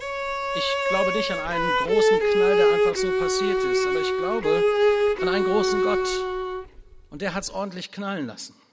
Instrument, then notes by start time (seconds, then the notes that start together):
violin
0.00 C#5
1.50 B4
1.87 A4
2.20 G#4
2.95 F#4
4.43 G#4
5.18 F#4